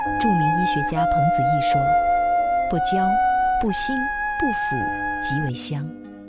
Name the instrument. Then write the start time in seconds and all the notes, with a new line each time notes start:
flute
0.00 G#5
0.94 F5
2.72 F#5
3.67 G#5